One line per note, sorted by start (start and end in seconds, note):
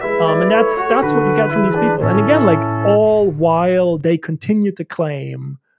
0.00 0.49 G#3
0.00 0.77 E4
0.00 0.74 B4
0.00 0.25 E5
0.26 0.51 D5
0.49 0.99 A3
0.49 1.02 C#5
0.74 0.89 F#4
0.74 1.49 A4
0.89 1.01 G4
1.01 1.50 D3
1.01 1.48 F#4
1.01 2.01 B4
1.48 2.00 E3
1.48 1.73 E4
1.48 2.01 G#4
1.74 1.99 D4
2.00 2.99 A2
2.00 2.99 C#4
2.00 3.00 E4
2.00 3.01 A4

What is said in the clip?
Um, and that's that's what you get from these people. And again, like all while they continue to claim